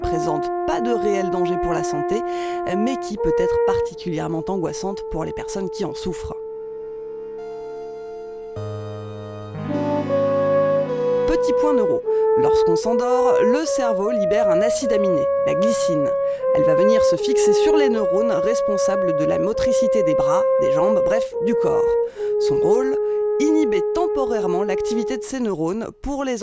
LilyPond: \new Staff \with { instrumentName = "horn" } { \time 4/4 \tempo 4 = 76 f'1 | ais'4 a'2.~ | a'1~ | a'16 d'8 cis''4 b'4. a'8.~ |
a'16 b'4 cis''8 dis''4 cis''4~ cis''16~ | cis''8. c''4 gis'4 cis''4~ cis''16~ | cis''8. c''2~ c''16 ais'4 | gis'1 | }